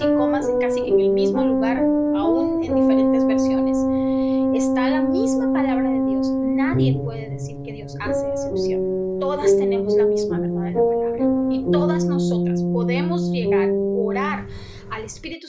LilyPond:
\new Staff \with { instrumentName = "tuba" } { \time 4/4 \tempo 4 = 134 d'4 b4 g4 c'4 | d'4 e'4 c'2~ | c'1~ | c'2. c8 cis8~ |
cis2 cis'4 fis4~ | fis4 g4 gis4 f4 | ais4 c'4 f2~ | f2 g2 | }